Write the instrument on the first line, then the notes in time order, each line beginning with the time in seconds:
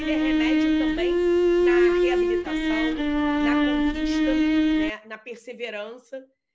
viola
0.00 D#4
0.97 F4
2.46 D#4
2.96 D4
3.94 D#4